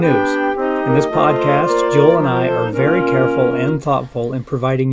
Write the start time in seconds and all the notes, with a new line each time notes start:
0.00 B3 D4 G4 G5
0.56 C4 D#4 D#5
0.86 A#3
1.09 A3 F4 C5
1.63 A#3 D5
1.91 A#4
2.17 F3 C5
2.44 A4
2.62 D#4
2.72 A#2 C#4 F4 A#4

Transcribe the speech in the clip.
news. In this podcast, Joel and I are very careful and thoughtful in providing